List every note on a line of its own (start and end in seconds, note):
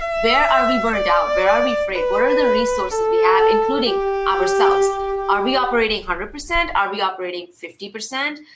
0.00 0.92 E5
0.92 1.89 D5
1.94 2.89 B4
2.89 3.84 A4
3.84 5.78 G4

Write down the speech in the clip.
Where are we burned out? Where are we afraid? What are the resources we have, including ourselves? Are we operating 100%? Are we operating 50%?